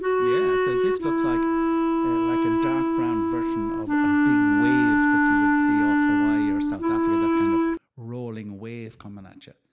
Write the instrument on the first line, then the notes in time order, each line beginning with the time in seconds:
clarinet
0.00 F#4
0.99 E4
3.86 D4
6.79 E4